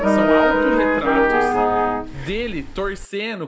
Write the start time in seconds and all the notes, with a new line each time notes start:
0.00 G3 D#4 A#4 D#5
0.26 D#3
0.50 G#3 B4
0.77 G#4
1.01 D#3 C#4 G4 A#4
1.28 B3 G#4
1.52 G#2 D#4